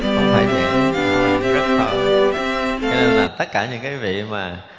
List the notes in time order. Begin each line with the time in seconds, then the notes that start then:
0.00 G3 B3 G4 D5
0.46 C4 E5
0.92 B3 D4 F5
1.41 C4 E5
1.87 G3 B3 D5
2.31 C4 E5
2.80 A3 A4 F5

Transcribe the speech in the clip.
Không phải dễ, không phải dễ, rất khó. Cho nên là tất cả những cái vị mà